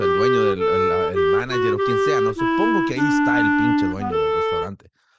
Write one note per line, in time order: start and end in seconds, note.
0.00 0.57 G4
0.57 1.13 A4
1.13 1.42 G4
1.49 1.76 F#4
1.76 2.34 G4
2.35 2.93 E4
2.94 3.96 D4
3.96 4.10 B3
4.10 4.67 A4